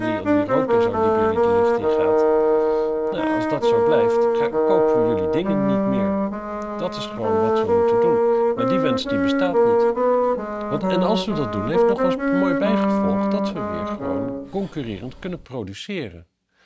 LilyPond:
\new Staff \with { instrumentName = "bassoon" } { \time 4/4 \tempo 4 = 133 dis'8 d'8 c'8 ais8 a4 ais4 | dis2. dis'4 | ais2 dis2 | g2 gis2 |
a4 ais2 c'4 | cis'4 ais4 b4 gis4 | fis4 gis4 ais8 c'8 cis'4 | g2 gis4 cis4 | }